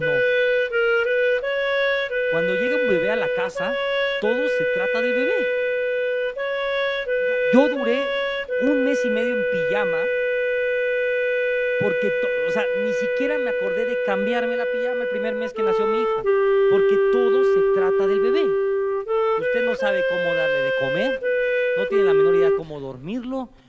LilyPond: \new Staff \with { instrumentName = "clarinet" } { \time 4/4 \tempo 4 = 85 b'4 ais'8 b'8 cis''4 b'4~ | b'4 cis''4 b'2~ | b'4 cis''4 b'4 cis''4 | b'1~ |
b'1~ | b'2 a'4 g'4~ | g'2. a'8 b'8 | c''2 b'4 g'4 | }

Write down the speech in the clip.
no? Cuando llega un bebé a la casa, todo se trata del bebé. yo duré un mes y medio en pijama porque, o sea, ni siquiera me acordé de cambiarme la pijama el primer mes que nació mi hija, porque todo se trata del bebé. Usted no sabe cómo darle de comer, no tiene la menor idea cómo dormirlo,